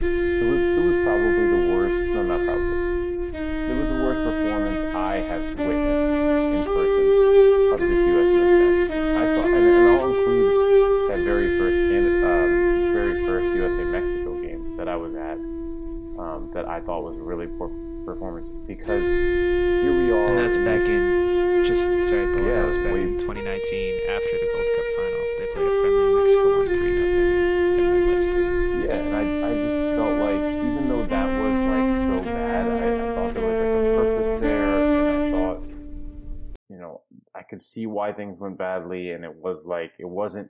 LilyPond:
\new Staff \with { instrumentName = "viola" } { \time 4/4 \tempo 4 = 54 f'2. dis'4~ | dis'4 d'4 g'4 f'4 | dis'8 f'8 g'4 f'2~ | f'4 e'2.~ |
e'4 f'2.~ | f'4 ais'2 g'4 | f'2 d'2 | c'4 ais4 a4 d'4 | }